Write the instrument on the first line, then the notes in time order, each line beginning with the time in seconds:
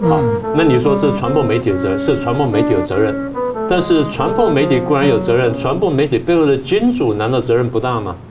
bassoon
0.00 A#3
0.41 A3
0.82 G3
1.22 C4
1.66 C#4
2.50 D4
2.89 C#4
3.33 B3
3.53 A3
3.73 G#3
4.16 A3
4.57 F3
5.00 F#3
5.40 C#3